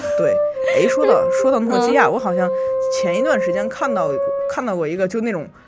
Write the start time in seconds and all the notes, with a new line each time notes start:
0.00 D5
0.54 C5
1.61 A#4
2.17 C5
3.76 C#5